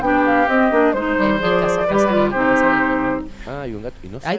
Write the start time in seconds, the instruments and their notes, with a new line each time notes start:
0.00 bassoon B3, clarinet D4, oboe G4, flute G5
0.25 flute F5
0.47 bassoon C4, clarinet C4, flute D#5
0.71 bassoon A#3, clarinet D4
0.92 bassoon G#3, clarinet D#4, flute C5, oboe C5
1.18 bassoon G3
1.39 bassoon F3, clarinet G#4, flute D5
1.87 bassoon G3, clarinet G4, oboe B4
2.09 clarinet F4
2.30 bassoon C4, clarinet D#4, oboe G4, flute C5